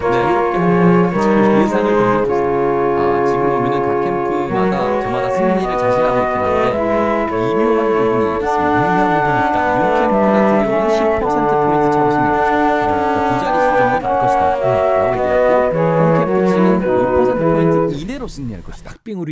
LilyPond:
<<
  \new Staff \with { instrumentName = "flute" } { \time 4/4 \tempo 4 = 107 cis''2. c''4 | cis''1~ | cis''2 dis''2 | e''4 cis''2 fis''4~ |
fis''2 e''2 | fis''1 | g''4 fis''4 e''4 dis''4 | cis''2 b'2 | }
  \new Staff \with { instrumentName = "horn" } { \time 4/4 ais'4 gis'4 ais'4 gis'4~ | gis'1 | ais'8 b'8 cis''4 b'2~ | b'4 a'2.~ |
a'4 b'2 a'4~ | a'1 | b'4 cis''2 b'4~ | b'4 ais'4 fis'4 gis'4 | }
  \new Staff \with { instrumentName = "saxophone" } { \time 4/4 f'2 dis'2 | f'1 | fis'1 | e'2. d'4~ |
d'2. cis'4 | d'1~ | d'4 cis'4 fis'2 | gis'4 fis'8 e'8 dis'4 e'4 | }
  \new Staff \with { instrumentName = "cello" } { \time 4/4 ais4 f4 g4 gis4 | cis1 | fis8 gis8 ais8 fis8 b4. a8 | gis4 a2 d'4~ |
d'8 cis'8 b8 a8 g4 a4 | d2 d'4 cis'4 | b4 ais2 b4 | e4 fis4 b,4 e4 | }
>>